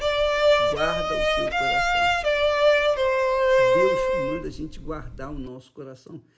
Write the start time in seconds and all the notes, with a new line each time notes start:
0.00 D5
0.76 D#5
1.51 F5
2.23 D5
2.96 C5